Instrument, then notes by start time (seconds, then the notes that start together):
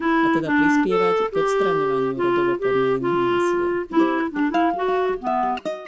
clarinet
0.00 E4
0.45 D4
0.87 A4
1.32 G4
2.15 F4
2.58 G4
2.99 F4
3.89 E4
4.31 D4
4.50 E4
4.75 F#4
5.19 B3